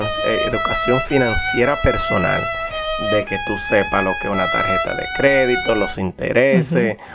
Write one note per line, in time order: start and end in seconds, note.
0.00 0.52 D#5
0.52 1.06 E5
1.09 1.62 F#5
1.62 2.70 E5
2.70 3.24 D#5
3.26 4.33 G#5
4.33 4.86 E5
4.86 5.94 F#5